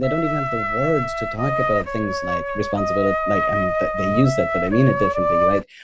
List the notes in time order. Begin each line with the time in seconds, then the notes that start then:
0.01 E5
1.37 D#5
1.85 C#5
2.75 D#5
4.24 E5
4.71 C#5
5.13 D5